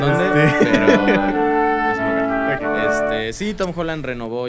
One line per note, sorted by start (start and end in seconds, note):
0.00 0.68 D3
0.00 1.93 D4
0.00 0.65 F#4
0.00 0.64 D5
0.65 1.32 G3
0.65 1.29 B4
0.65 0.98 E5
0.98 1.14 F#5
1.15 1.31 G5
1.31 1.95 A3
1.31 2.28 A4
1.31 1.95 F#5
1.93 2.58 A2
1.93 2.56 C#4
1.93 2.58 E5
2.28 2.60 G4
2.58 3.21 D3
2.58 3.23 A3
2.58 3.26 F#4
2.58 3.21 D5